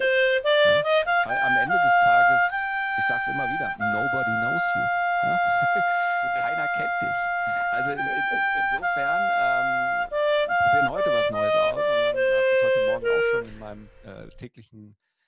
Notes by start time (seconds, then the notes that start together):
0.00 C5
0.43 D5
0.83 D#5
1.05 F5
1.27 G5
1.67 F5
2.50 G5
3.79 F5
7.96 G5
8.81 F5
10.10 D5
10.47 F5
10.94 D5
11.31 D#5
11.74 D5
12.14 C5
13.01 A#4